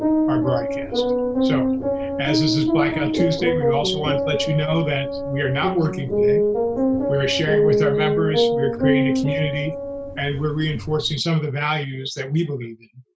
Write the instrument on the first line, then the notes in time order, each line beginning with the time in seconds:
tuba
0.00 D#4
0.41 C#4
0.92 B3
1.34 C4
1.81 C#4
2.25 D#4
2.67 E4
2.91 D#4
3.16 C#4
3.41 B3
3.60 A#3
3.81 F#3
4.05 C#4
5.62 F#3
6.10 G#3
6.54 A#3
6.76 C4
6.99 C#4
7.46 G#3
8.33 A#3
8.79 C4
9.24 C#4